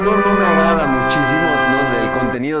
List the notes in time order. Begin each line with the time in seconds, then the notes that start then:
0.00 G3 G4 B4 D5
0.39 F4
0.77 C3 E4 G4 C5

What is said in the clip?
no, no me agrada muchísimo, no, del contenido